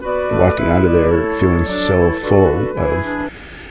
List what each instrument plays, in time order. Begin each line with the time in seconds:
0.00 bassoon B3, clarinet F#4, oboe B4, flute D5
0.29 bassoon A3
0.56 bassoon G#3, clarinet E4, flute E5
0.85 flute D5
1.08 bassoon A3, oboe A4, flute C#5
1.37 bassoon G#3
1.66 bassoon F#3, clarinet D4, flute D5
1.92 bassoon E3, clarinet E4, flute C#5
2.20 bassoon D3, clarinet F#4, flute B4
2.75 bassoon E3, clarinet E4, oboe G#4
3.02 clarinet D4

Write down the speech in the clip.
Walking out of there feeling so full of